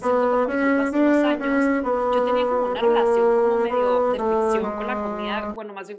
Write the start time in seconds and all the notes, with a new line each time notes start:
0.02 B3
0.47 C#4
0.91 D4
1.39 C#4
1.83 B3
2.79 A#3
3.68 B3
4.17 A3
4.61 G#3